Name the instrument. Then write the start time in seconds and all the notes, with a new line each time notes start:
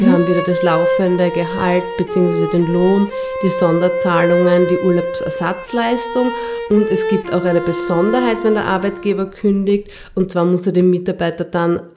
violin
0.00 C#5
0.50 C5
1.06 A#4
2.06 G#4
2.60 A#4
3.09 C5
5.67 A#4
6.74 A4
7.24 F4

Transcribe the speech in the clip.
wir haben wieder das laufende Gehalt beziehungsweise den Lohn, die Sonderzahlungen, die Urlaubsersatzleistung und es gibt auch eine Besonderheit, wenn der Arbeitgeber kündigt. Und zwar muss er dem Mitarbeiter dann